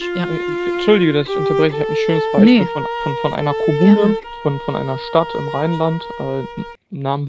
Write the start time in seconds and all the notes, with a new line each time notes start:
0.00 F4
1.26 G4
1.71 A4
2.55 A#4
3.37 A4
4.23 A#4